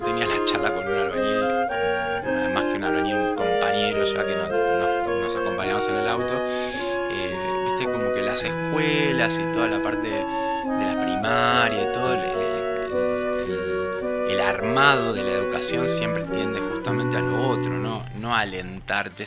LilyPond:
<<
  \new Staff \with { instrumentName = "flute" } { \time 4/4 \tempo 4 = 107 c''4 f''4 dis''8 f''8 g''4 | gis''4 g''4 f''4 dis''4 | f''4 cis''4 fis''4 gis''4~ | gis''4 ais''4 dis''4 gis''4~ |
gis''2 a''4 gis''8 fis''8 | e''4 fis''4 e''4 d''4 | cis''4 d''4 e''4 d''8 cis''8 | d''4 cis''4 b'2 | }
  \new Staff \with { instrumentName = "clarinet" } { \time 4/4 gis'4. ais'8 c''4 cis''4 | c''4 ais'8 c''8 d''4 dis''8 cis''8 | c''4 cis''8 c''8 ais'4 dis''4 | cis''2 b'2~ |
b'2 cis''4 dis''4 | cis''2. b'4 | ais'4 b'4 cis''4 b'4~ | b'4 ais'4 fis'2 | }
  \new Staff \with { instrumentName = "clarinet" } { \time 4/4 f'4. g'8 gis'4 ais'4 | dis'8 f'8 g'8 gis'8 ais'2 | f'2 fis'2 | f'4 fis'2 e'4~ |
e'2. dis'4 | gis'4 fis'2.~ | fis'2 g'4 fis'4 | g'8 e'8 cis'8 d'16 e'16 d'2 | }
  \new Staff \with { instrumentName = "tuba" } { \time 4/4 f'8 dis'8 cis'4 c'4 ais4 | c'8 d'8 dis'4 gis4 g4 | a4 ais4 dis'8 cis'8 b4 | cis'4 fis4 b4 e4~ |
e4 e'8 dis'8 cis'4 c'4 | cis'8 b8 ais8 fis8 ais4 b4 | fis4 b4 ais4 b4 | e4 fis4 b,2 | }
>>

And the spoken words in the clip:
tenía la charla con un albañil, con, más que un albañil, un compañero ya que nos, nos, acompañamos en el auto. Eh, Viste como que las escuelas y toda la parte de la primaria y todo el- el- armado de la educación siempre tiende justamente a lo otro, ¿no? No a alentarte,